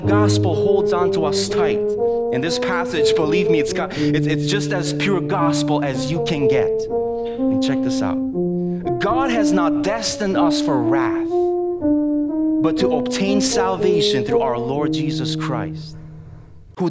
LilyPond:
\new Staff \with { instrumentName = "tuba" } { \time 4/4 \tempo 4 = 122 gis,4 gis4 g4 gis4 | ais4 b4 a8 gis8 a8 fis8 | d2. d'4 | c'8 ais8 a4 ais4 c'4~ |
c'4 f4 f'8 e'8 d'4 | cis'4 d'4 e'4 f'4 | d'4 dis'4 b4 c'8 ais8 | gis4 ais4 dis2 | }